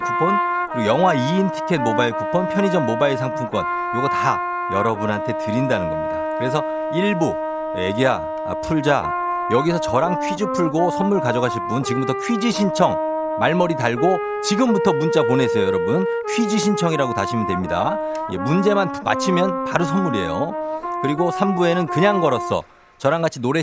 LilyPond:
\new Staff \with { instrumentName = "trombone" } { \time 4/4 \tempo 4 = 85 f'4 dis'4. d'8 dis'4~ | dis'4 f'2 dis'4~ | dis'1~ | dis'8. f'4 dis'8 d'8 c'8 d'8 dis'16~ |
dis'16 f'8 g'4 dis'2 gis'16~ | gis'8. ais'2~ ais'16 gis'4 | f'4 dis'4 cis'4 c'4 | cis'4 dis'8 f'8 fis'4 f'4 | }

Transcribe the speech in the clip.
쿠폰, 그리고 영화 2인 티켓 모바일 쿠폰, 편의점 모바일 상품권. 요거 다 여러분한테 드린다는 겁니다. 그래서 일부 애기야, 아, 풀자. 여기서 저랑 퀴즈 풀고 선물 가져가실 분 지금부터 퀴즈 신청 말머리 달고 지금부터 문자 보내세요, 여러분. 퀴즈 신청이라고 다시면 됩니다. 예, 문제만 맞히면 바로 선물이에요. 그리고 3부에는 그냥 걸었어. 저랑 같이 노래